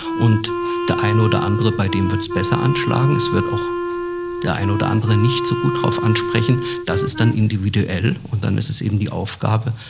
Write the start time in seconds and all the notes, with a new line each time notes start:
0.00 E4
0.44 F4
1.83 E4
2.27 F4
4.57 E4
5.03 F4
6.86 G4
7.10 D#4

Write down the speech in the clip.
Und der eine oder andere, bei dem wird es besser anschlagen. Es wird auch der eine oder andere nicht so gut darauf ansprechen. Das ist dann individuell und dann ist es eben die Aufgabe,